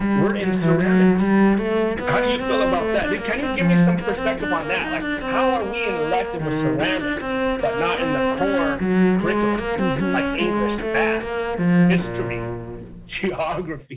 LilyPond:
\new Staff \with { instrumentName = "cello" } { \time 4/4 \tempo 4 = 150 g4 fis8 e8 fis4 g4 | a4 b4 c'4 a8 d'8 | ais8 c'8 f4 ais8 c'8 d'8 ais8 | dis'8 d'8 c'4 ais2 |
dis4 dis'8 d'8 c'4 ais4 | c'4 cis'4 fis4 gis4 | ais8 c'8 cis'4 gis4 a4 | ais4 f4 ais,2 | }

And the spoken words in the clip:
We're in ceramics. How do you feel about that? Can you give me some perspective on that? Like, how are we in elective with ceramics, but not in the core curriculum, mm-hmm. like English, math, history, geography?